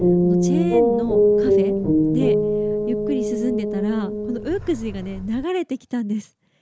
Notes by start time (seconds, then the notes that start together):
0.00 F3
0.70 A#3
1.09 G#3
1.46 G3
1.84 D#3
2.20 G#3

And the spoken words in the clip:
あのチェーンのカフェでゆっくり進んでたらこのウークズイがね流れてきたんです。